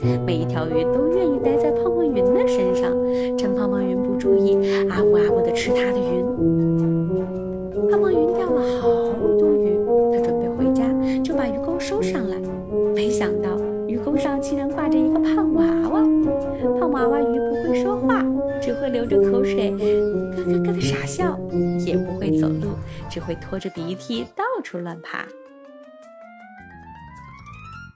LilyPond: \new Staff \with { instrumentName = "tuba" } { \time 4/4 \tempo 4 = 85 b,4 b4 ais4 b4~ | b2 g4 gis8 ais8 | b4 e4 fis4 gis8 ais8 | b8 ais8 gis4 ais4 c'4 |
cis'4 fis4 gis2 | cis'4 dis'4 e'8 dis'8 cis'8 b8 | ais4 b8 c'8 cis'4 g4 | gis8 fis8 f8 cis8 fis8 f8 fis8 dis8 | }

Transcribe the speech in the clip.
每一条鱼都愿意待在胖胖云的身上，趁胖胖云不注意，啊呜啊呜的吃它的云。胖胖云钓了好多鱼，他准备回家，就把鱼钩收上来，没想到鱼钩上竟然挂着一个胖娃娃。胖娃娃鱼不会说话，只会流着口水，咯咯咯的傻笑，也不会走路，只会拖着鼻涕到处乱爬。